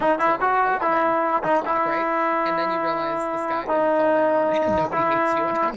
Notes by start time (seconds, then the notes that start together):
0.00 D#4
0.18 E4
0.40 F#4
0.81 E4
1.43 D#4
1.65 E4
3.67 D#4
4.92 E4